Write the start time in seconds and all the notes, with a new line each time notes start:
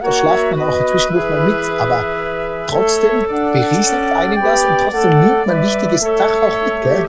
0.00 A#3 F#4 C#5 F#5
0.27 E5
0.55 B3 B4 D#5
1.09 E3 G#4 E5
2.70 A3 A4 C#5
3.28 D4 D5 F#5
3.83 C#4
4.35 B3 G4 G5
4.91 A3 A4 F#5
5.45 G3 B4 E5
5.99 A3 A4 C#5
6.81 G4